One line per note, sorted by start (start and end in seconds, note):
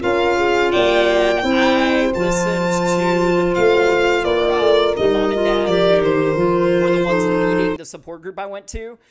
0.00 0.73 C#4
0.00 1.41 F4
0.00 0.37 A#4
0.00 0.71 F5
0.37 0.72 G#4
0.71 1.43 A#3
0.71 1.42 D5
0.71 2.12 G5
1.41 2.13 C4
1.41 2.11 E4
1.41 4.25 C5
2.14 3.56 F3
2.14 4.97 F4
2.14 3.54 A5
3.54 4.24 A3
3.54 4.24 F5
4.24 4.59 A#3
4.24 7.07 A#4
4.24 4.94 D5
4.60 4.95 A3
4.96 5.66 G3
4.96 5.32 D#4
4.96 5.66 D#5
5.34 5.68 F4
5.66 6.01 F3
5.66 6.36 G4
5.66 6.01 D5
6.01 6.35 D#3
6.01 7.76 C5
6.35 7.76 F3
6.35 7.07 F4
7.07 7.76 D#4
7.07 7.76 A4